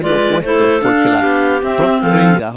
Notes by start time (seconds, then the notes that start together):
0.00 G#3 F4 B4 D5
0.42 A3 E4 A4 C5
0.80 D4 F5
1.20 B3 G4
1.62 C4 E5
2.01 F3 A4 F5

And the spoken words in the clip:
es lo opuesto, porque la prosperidad